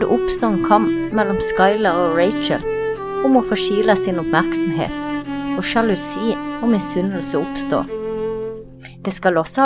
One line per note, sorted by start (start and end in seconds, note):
0.00 0.38 F#4
0.40 1.10 E4
1.10 1.85 A4
1.86 2.61 D4
2.61 2.96 A4
2.96 3.33 G4
3.35 4.10 F#4
4.10 4.85 E4
4.87 5.24 D4
5.24 5.60 C#4
5.60 7.10 D4
7.11 7.86 C#4
7.87 8.62 A3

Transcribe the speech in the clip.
det oppstod en kamp mellom Skylar og Rachel om å få Sheila sin oppmerksomhet, og sjalusi og misunnelse oppstod. Det skal også